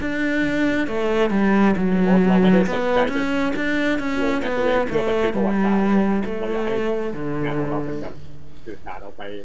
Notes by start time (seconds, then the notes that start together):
0.00 D4
0.87 A3
1.30 G3
1.76 F#3
2.66 B3
3.08 C#4
3.55 D4
3.99 C#4
4.42 B3
4.89 A3
5.33 G3
6.25 A3
7.13 D3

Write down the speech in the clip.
อืมอืมอืมหมายถึงว่าเราไม่ได้สนใจจะรวมงานตัวเองเพื่อบันทึกประวัติศาสตร์อะไรอย่างนั้นนะเราอยากให้งานของเราเป็นแบบสื่อสารออกไป